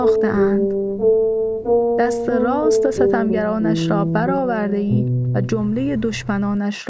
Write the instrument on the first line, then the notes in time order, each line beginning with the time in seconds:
tuba
0.00 A3
0.35 G3
0.98 A3
1.65 A#3
2.29 B3
2.61 A3
2.96 G3
3.27 F#3
3.60 E3
4.24 F#3
4.89 B2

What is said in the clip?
اند. دست راست ستمگرانش را برآورده ای و جمله دشمنانش